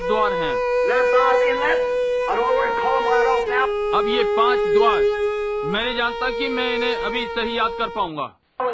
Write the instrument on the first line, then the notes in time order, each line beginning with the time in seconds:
violin
0.00 B4
2.31 A#4
3.46 G#4
5.80 A#4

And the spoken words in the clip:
द्वार हैं। Now five अब ये पाँच द्वार मैं नहीं जानता कि मैं इन्हें अभी सही याद कर पाऊँगा।